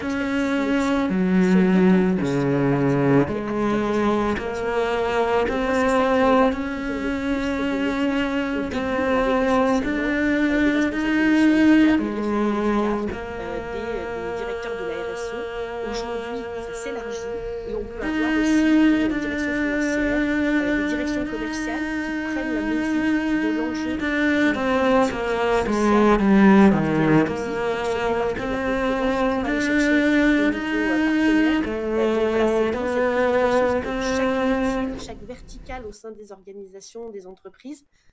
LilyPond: \new Staff \with { instrumentName = "cello" } { \time 4/4 \tempo 4 = 55 cis'4 fis4 cis4 gis4 | ais4 c'4 cis'2 | c'4 d'4 dis'4 gis4 | ais1~ |
ais8 dis'4 d'2 dis'8~ | dis'2 d'8 c'8 ais8 gis8 | g8 dis8 ais4 c'4 d'4 | dis'4 a4 b4 c'4 | }